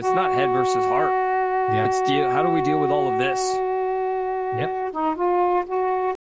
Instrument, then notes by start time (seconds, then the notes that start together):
saxophone
0.01 F#4
4.91 D#4
5.15 F4
5.65 F#4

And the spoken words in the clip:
It's not head versus heart. Yeah. It's deal. How do we deal with all of this? Yep.